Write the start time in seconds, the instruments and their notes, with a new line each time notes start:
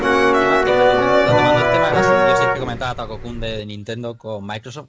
0.00 double bass A#3, trombone C#4, trumpet F#4, violin F#5
0.33 violin E5
0.64 trombone B3, double bass B3, violin D5
0.98 trombone C#4
1.28 double bass B2, trombone D4, trumpet B4
1.59 trombone E4
1.92 double bass F#3, trombone F#4, trumpet A#4, violin C#5